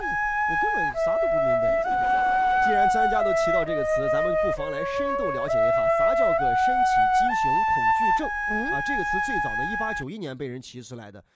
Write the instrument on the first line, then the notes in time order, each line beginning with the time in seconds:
flute
0.00 G#5
0.93 E5
1.83 F#5
3.18 E5
3.65 D#5
4.57 C#5
5.47 E5
6.38 F#5
7.28 A5
8.21 G#5